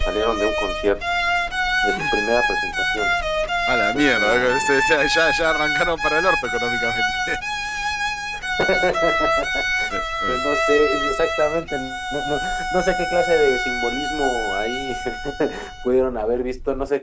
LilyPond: \new Staff \with { instrumentName = "violin" } { \time 4/4 \tempo 4 = 121 dis''2 f''4 fis''4 | gis''4. fis''8 f''8 dis''8 f''4 | fis''4 a''4 gis''4 fis''4 | gis''4 fis''2 gis''4~ |
gis''4 fis''4 e''4 fis''4 | e''2.~ e''8 fis''8~ | fis''1~ | fis''1 | }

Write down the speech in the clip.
salieron de un concierto, de su primera presentación. A la mierda, ya- ya arrancaron para el orto económicamente. No sé exactamente, no, no, no sé qué clase de simbolismo ahí pudieron haber visto, no sé